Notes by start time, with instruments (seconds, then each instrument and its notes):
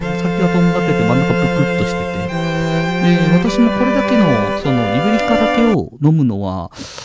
0.00 cello F3, viola A4, violin C5 F5
2.28 cello E3, viola G4, violin G5
2.87 cello F3
3.45 cello G3, violin B4 D5
4.61 cello B3, violin D5 F5
5.18 viola D4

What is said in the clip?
先がとんがってて真ん中ぷくっとしてて。で私もこれだけのそのリベリカだけを飲むのは